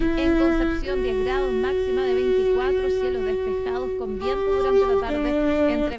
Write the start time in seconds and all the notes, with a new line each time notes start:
0.00 E4
0.85 F#4
4.20 G4
5.07 D4